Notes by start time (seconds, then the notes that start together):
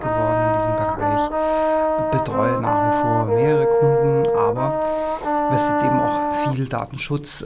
0.00 D#4
0.99 D4
1.30 D#4
2.30 C4
2.65 D4
3.26 A#3
4.55 D#4
5.24 D4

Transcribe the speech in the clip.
geworden in diesem Bereich, betreue nach wie vor mehrere Kunden, aber was jetzt eben auch viel Datenschutz.